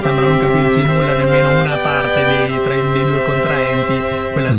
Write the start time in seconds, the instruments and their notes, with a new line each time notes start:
0.00 viola C4, cello C4, violin G4 E5
0.43 cello C3
0.87 cello C4, viola G4, violin C5
1.26 violin F5
1.66 cello B3, violin D5 G5
2.48 cello C4, violin C5 E5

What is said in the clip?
sembra non capirci nulla nemmeno una parte dei, tra i, dei due contraenti, quella mm.